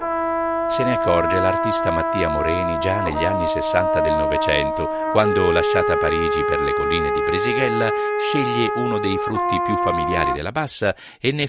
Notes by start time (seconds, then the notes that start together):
0.00 E4
3.13 D#4
5.21 G#4
9.33 F4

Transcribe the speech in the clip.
Se ne accorge l'artista Mattia Moreni già negli anni sessanta del Novecento, quando, lasciata Parigi per le colline di Brisighella, sceglie uno dei frutti più familiari della bassa e ne